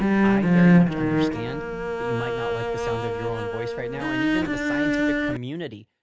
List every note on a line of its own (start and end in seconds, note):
0.00 0.42 G3
0.42 0.87 F3
0.87 1.32 D#3
1.32 4.00 A#3
4.00 4.45 D#4
4.45 5.35 D4